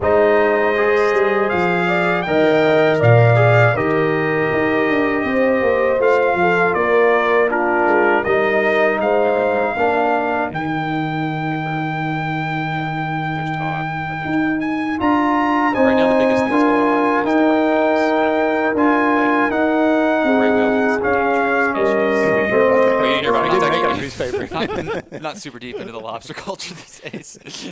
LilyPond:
<<
  \new Staff \with { instrumentName = "trumpet" } { \time 4/4 \tempo 4 = 80 dis''2 f''4 g''4 | f''4 dis''2. | f''4 d''4 ais'4 dis''4 | f''2 g''2~ |
g''2.~ g''8 gis''8 | ais''4 gis''2 g''4~ | g''4 gis''4 fis''2 | f''4 dis''2 cis''4 | }
  \new Staff \with { instrumentName = "horn" } { \time 4/4 c''2~ c''8 d''8 dis''4 | d''4 ais'2 c''4~ | c''8 a'8 ais'4 f'4 ais'4 | c''4 ais'2.~ |
ais'1~ | ais'4 c''4 ais'2~ | ais'2. gis'4~ | gis'4 ais'4 c''4 ais'4 | }
  \new Staff \with { instrumentName = "trombone" } { \time 4/4 dis'4 gis'2 ais'4~ | ais'8 gis'8 g'2. | f'2 d'4 dis'4~ | dis'4 d'4 dis'2~ |
dis'1 | f'4 dis'4 f'4 dis'4~ | dis'4 f'4 dis'2 | cis'2 c'4 f'4 | }
  \new Staff \with { instrumentName = "tuba" } { \time 4/4 gis4. g8 f4 dis4 | ais,4 dis4 dis'8 d'8 c'8 ais8 | a8 f8 ais4. gis8 g4 | gis4 ais4 dis2~ |
dis2. dis'4 | d'4 c'4 d'4 dis'4~ | dis'4 d'4 dis'4 c'4 | cis'4 g4 a4 ais4 | }
>>